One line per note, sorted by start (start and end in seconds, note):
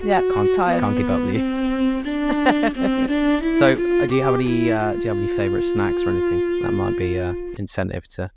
0.00 0.66 F#4
0.66 1.34 B3
1.34 2.03 C4
2.04 2.73 D4
2.75 3.08 C4
3.08 3.40 D4
3.40 3.75 E4
3.77 4.09 F4
4.09 4.43 G4
4.47 4.79 E4
4.79 7.55 F4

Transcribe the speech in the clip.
yeah, Can't tired. can't keep up with you. So, uh, do you have any? Uh, do you have any favorite snacks or anything that might be uh, incentive to